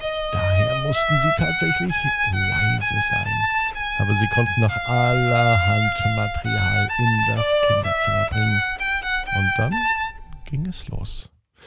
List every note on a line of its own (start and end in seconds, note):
0.00 0.93 D#5
0.93 1.38 E5
1.38 1.85 F#5
1.89 2.32 G#5
2.32 2.79 F#5
2.80 3.25 G#5
3.25 3.72 A5
3.74 4.68 G#5
4.68 6.43 F5
6.44 6.89 F#5
6.89 7.36 A5
7.36 7.83 D5
7.83 8.30 E5
8.31 8.78 F#5
8.79 9.02 G5
9.02 9.25 F#5
9.26 9.70 G5
9.70 10.17 A5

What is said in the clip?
Daher mussten sie tatsächlich leise sein, aber sie konnten noch allerhand Material in das Kinderzimmer bringen. Und dann ging es los.